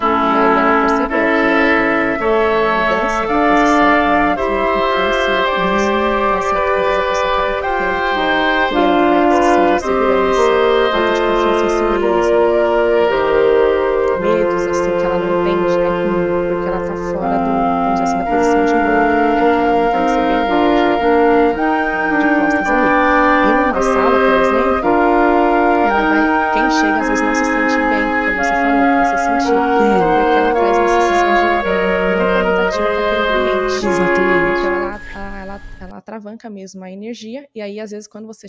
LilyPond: <<
  \new Staff \with { instrumentName = "flute" } { \time 4/4 \tempo 4 = 55 a'4 e''2 f''4 | e''4 d''2 g''4 | f''4 dis''2 d''4 | c''2.~ c''8. f''16~ |
f''2.~ f''8. g''16~ | g''4.~ g''16 dis''4 f''4 g''16~ | g''8. gis''4~ gis''16 f''4 fis''4 | f''4 dis''2 cis''4 | }
  \new Staff \with { instrumentName = "oboe" } { \time 4/4 e'4 a'4 cis''4 d''4 | c''2 b'4 c''4~ | c''8 b'8 c''2 ais'4~ | ais'4 a'2.~ |
a'8. ais'2.~ ais'16~ | ais'8. d''4 c''4 ais'4~ ais'16~ | ais'8. gis'2~ gis'16 ais'8 c''8 | cis''4. c''16 ais'16 c''4 gis'4 | }
  \new Staff \with { instrumentName = "clarinet" } { \time 4/4 cis'4 e'4 a'2 | g'1 | f'4 g'4 f'2 | g'4 f'2~ f'8. c'16~ |
c'8. d'4. dis'8 f'8 d'8 dis'16~ | dis'8. d'4 g'4 f'4 dis'16~ | dis'2 cis'4. dis'8 | f'4 ais'4 gis'8 fis'8 f'4 | }
  \new Staff \with { instrumentName = "bassoon" } { \time 4/4 a4 cis'4 a4 d'4 | e'8 f'8 g'2 f'8 dis'8 | d'4 c'8 ais8 a4 ais4 | dis4 f2.~ |
f8. ais8 a8 ais8 c'8 d'8 ais8 dis'16~ | dis'16 d'8 b4 c'4 d'4 dis'16~ | dis'8. c'4~ c'16 cis'4 ais4~ | ais8 gis8 fis4 gis4 cis4 | }
>>